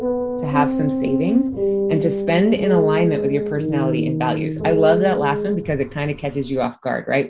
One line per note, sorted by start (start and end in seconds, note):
0.00 0.51 B3
0.51 1.53 C4
1.55 2.56 G3
2.56 3.56 G#3
3.56 4.58 D#3
4.59 5.61 G#3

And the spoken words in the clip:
to have some savings, and to spend in alignment with your personality and values. I love that last one because it kind of catches you off guard, right?